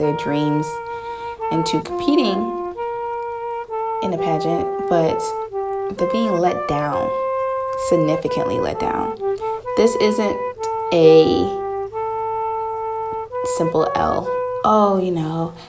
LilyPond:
\new Staff \with { instrumentName = "saxophone" } { \time 4/4 \tempo 4 = 131 ais'2. a'4 | f'2 ais'2 | a'4 g'2 a'4 | g'4 c''4 d''4 c''4~ |
c''2 b'4 a'4 | g'8 a'8 b'2 a'4 | g'2 a'2~ | a'4 b'4 cis''4 b'4 | }